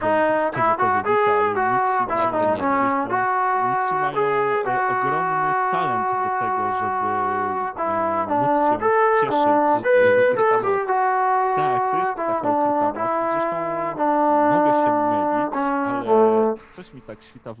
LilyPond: \new Staff \with { instrumentName = "trombone" } { \time 4/4 \tempo 4 = 116 dis'4 e'8 fis'8 gis'4 fis'4 | e'8 dis'8 cis'4 fis'2 | gis'4 fis'2.~ | fis'2. e'4 |
d'4 a'4 d'4 b'4 | a'8 g'8 fis'2~ fis'8 e'8 | d'4 e'2 d'4~ | d'2 cis'4 a4 | }